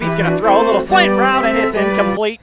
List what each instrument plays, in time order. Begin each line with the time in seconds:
0.00 cello E3, horn E4, viola G4, trumpet B4
0.20 horn D4, viola F#4
0.41 cello A3, horn C4, viola E4, trumpet C5
0.65 viola F#4
0.87 cello G3, horn B3, viola G4, trumpet D5
1.30 horn C4, cello C4, trumpet E5
1.52 viola A4
1.72 cello G3, horn G4, viola B4, trumpet D5
1.96 horn F4